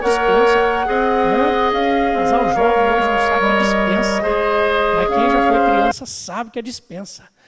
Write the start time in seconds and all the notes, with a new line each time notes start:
0.00 A#3 A#4 C#5 F#5
0.85 C4 G#4 D#5
1.72 C#4 F5
2.13 C4
2.54 A#3 A#4 C#5
2.98 G#3
3.39 G3 D#5
4.22 G#3 G#4 C5
5.07 C#4 C#5 F5
5.52 C5